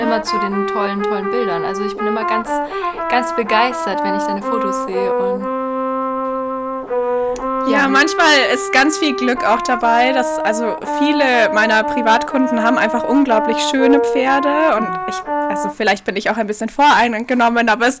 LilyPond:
\new Staff \with { instrumentName = "trombone" } { \time 4/4 \tempo 4 = 122 dis'8 f'8 g'4 gis'8 g'4. | gis'8 f'8 d'8 g'16 f'16 e'4 f'8 e'8 | d'4 c'4 b4 c'4~ | c'2 b4 c'4 |
g'2. f'4 | dis'2 d'4 dis'4 | d'4 dis'2 d'4 | ais4 f'4 fis'4 d'4 | }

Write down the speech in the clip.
immer zu den tollen, tollen Bildern? Also ich bin immer ganz, ganz begeistert, wenn ich deine Fotos sehe und ja. ja, manchmal ist ganz viel Glück auch dabei, dass also viele meiner Privatkunden haben einfach unglaublich schöne Pferde und ich also vielleicht bin ich auch ein bisschen voreingenommen, aber es